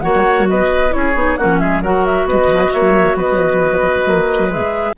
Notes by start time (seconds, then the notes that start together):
0.00 A#3 F#4 C#5 F#5
0.48 B3 B4 D#5
0.89 C#4 E4 C#5
0.96 G#4
1.14 B3 D#4
1.37 A#3 C#4 F#4 F#5
1.59 G#3 G#4 E5
1.81 F#3 F#4 A#4 F#5
2.05 E5
2.24 B3 B4 D#5
2.72 A#3 C#5 E5
3.15 B3 B4 D#5
4.07 A#3
4.48 G#3 G#4 E5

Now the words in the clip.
Und das finde ich ähm, total schön. Und das hast du ja schon gesagt, das ist in vielen